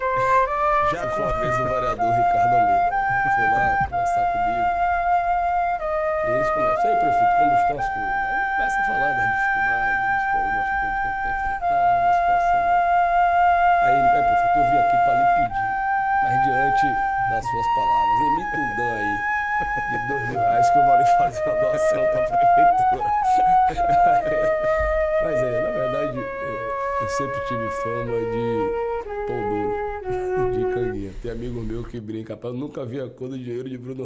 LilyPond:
\new Staff \with { instrumentName = "flute" } { \time 4/4 \tempo 4 = 62 c''8 d''8 dis''4 f''4 g''4 | f''2 dis''4 f''4 | g''1 | f''1 |
g''2 ais''4 gis''4~ | gis''4 f''4 dis''4 f''8 fis''16 gis''16 | fis''8 f''8 dis''2 cis''4~ | cis''4 ais'4 gis'4 fis'4 | }